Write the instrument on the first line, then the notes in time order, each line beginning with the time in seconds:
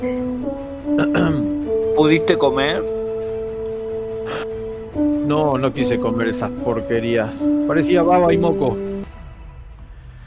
tuba
0.00 B3
0.42 C#4
0.83 D4
1.64 A3
4.95 D4
5.32 C#4
5.78 B3
6.57 C#4
7.38 D4
8.25 G3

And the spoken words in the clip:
¿Pudiste comer? No, no quise comer esas porquerías. Parecía baba y moco.